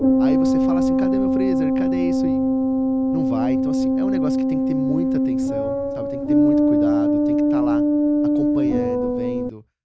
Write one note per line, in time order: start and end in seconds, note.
0.00 5.46 C4
5.46 6.26 C#4
6.26 8.69 D4
8.70 9.49 B3